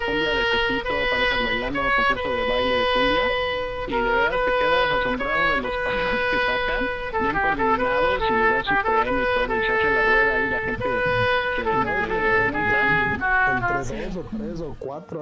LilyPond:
\new Staff \with { instrumentName = "oboe" } { \time 4/4 \tempo 4 = 139 ais'2 b'2 | cis''4 b'2.~ | b'4 ais'4 b'2 | cis''4 b'2.~ |
b'8 a'8 g'8 a'8 b'4 a'4 | g'8 a'8 b'4 a'2~ | a'4 b'2 a'8 gis'8 | a'4 gis'4. fis'4 f'8 | }